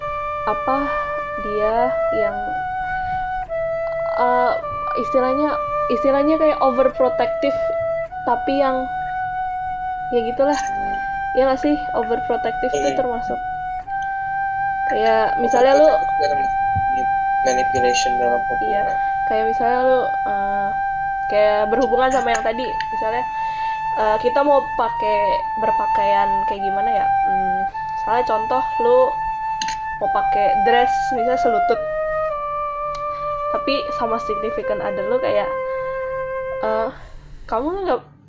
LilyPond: \new Staff \with { instrumentName = "flute" } { \time 4/4 \tempo 4 = 52 d''4. e''8 fis''4 e''4 | d''2 e''4 fis''4~ | fis''4 g''4 fis''2 | g''1~ |
g''2.~ g''8 a''8~ | a''4. ais''8 a''4 g''4 | a''2 g''4 f''8 dis''8 | d''2 c''2 | }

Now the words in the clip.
apa dia yang eh, istilahnya istilahnya kayak overprotective tapi yang ya gitulah. Ya nggak sih? Overprotective tuh Iya. termasuk. Kayak misalnya lu Itu manipulation dalam hubungan. Kayak misalnya lu eh, kayak berhubungan sama yang tadi. Misalnya eh, kita mau pakai berpakaian kayak gimana ya? Hmm, misalnya contoh lu mau pakai dress misalnya selutut. Tapi sama significant other lu kayak eh kamu nggak